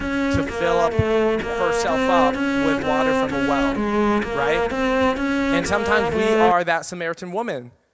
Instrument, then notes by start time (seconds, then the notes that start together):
cello
0.00 C#4
0.49 A#3
0.92 A3
1.42 A#3
1.87 C4
2.34 C#4
2.82 C4
3.30 C#4
3.75 G#3
4.23 A#3
4.70 C4
5.16 C#4
5.65 A#3
6.12 A3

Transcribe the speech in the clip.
to fill up herself up with water from a well, right? And sometimes we are that Samaritan woman